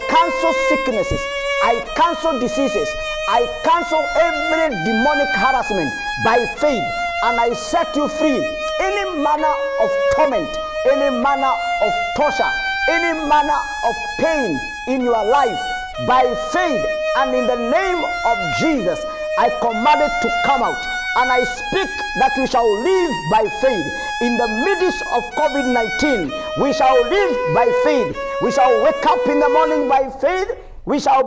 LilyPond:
\new Staff \with { instrumentName = "violin" } { \time 4/4 \tempo 4 = 64 c''4 cis''4 dis''2 | f''4 g''4 gis''4 f''4 | dis''2 cis''4 dis''4 | f''4 g''4 gis''2 |
fis''4 dis''2 f''4 | dis''4 f''4 fis''4 gis''4 | ais''4 gis''2 fis''4 | dis''4 b'4 cis''4 b'4 | }